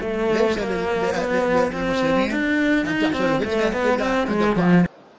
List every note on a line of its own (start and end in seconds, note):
0.00 0.57 A3
0.57 1.14 A#3
1.14 1.71 B3
1.72 2.29 C4
2.30 2.85 D4
2.85 3.12 D#4
3.12 3.41 C4
3.44 3.72 A3
3.72 3.99 B3
3.99 4.27 C4
4.27 4.55 G#3
4.55 4.84 F3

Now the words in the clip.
ليس للمسلمين أن تحصل الهدنة إلا عند الضعف